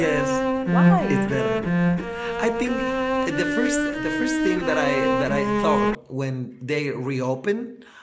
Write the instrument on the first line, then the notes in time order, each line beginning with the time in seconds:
cello
0.01 C4
0.66 F3
0.99 G3
1.29 A3
1.65 F3
2.00 A#3
2.67 C4
3.29 D4
3.93 D#4
4.60 C4
5.28 G#3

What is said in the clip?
Yes. Why? It's better I think the first the first thing that I that I thought when they reopened